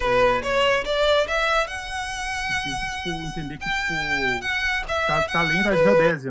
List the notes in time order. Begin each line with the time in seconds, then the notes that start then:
0.00 B4
0.42 C#5
0.85 D5
1.27 E5
1.67 F#5
3.60 G5
4.41 F#5
4.88 E5
5.28 F#5
5.71 B4